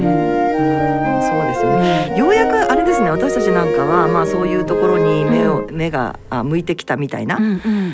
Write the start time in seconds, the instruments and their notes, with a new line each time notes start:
0.00 tuba D4, horn F4, viola A#4, flute F5
0.49 tuba D#4, horn D#4, flute G5
0.78 tuba D4
1.04 tuba C4, viola C5
1.30 tuba A#3
1.54 tuba A3, horn F4, flute F5
1.80 tuba F3, horn D#4
2.06 tuba A#3, horn C#4, viola A#4, flute F#5
2.32 tuba C4, horn D#4
2.56 tuba C#4, horn F4, viola G#4, flute F5
2.85 tuba A#3, viola C#5
3.12 tuba F#3, horn F#4, viola A#4, flute D#5
3.34 tuba G#3
3.62 tuba A#3, horn F4, flute C#5
3.90 tuba G#3
4.13 tuba G3, horn D#4
4.39 tuba D#3
4.66 tuba G#3, viola G#4, flute C5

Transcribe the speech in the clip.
うん。うん、そうですよね。うん。ようやくあれですね私たちなんかはまあそういうところに目を、目があ向いてきたみたいなうんうん。